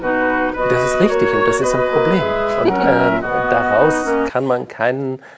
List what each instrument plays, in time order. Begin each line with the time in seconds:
0.00 bassoon B2, clarinet D#4, oboe F#4, flute B4
0.52 bassoon B3, clarinet F#4, oboe B4, flute D#5
1.08 bassoon A#3, oboe C#5, flute C#5
1.61 bassoon B3, oboe B4, flute D#5
1.90 bassoon A#3
2.17 bassoon G#3, clarinet G#4, flute E5
2.66 bassoon F#3, clarinet C#4, oboe A#4, flute F#5
2.96 flute E5
3.20 bassoon B2, clarinet B3, oboe F#4, flute D#5
3.76 bassoon B3, clarinet D#4
4.03 bassoon A#3, clarinet C#4